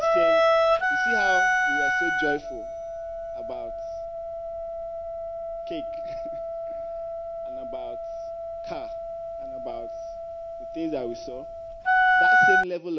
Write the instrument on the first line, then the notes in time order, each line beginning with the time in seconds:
clarinet
0.00 E5
0.79 F#5
2.36 E5
11.85 F#5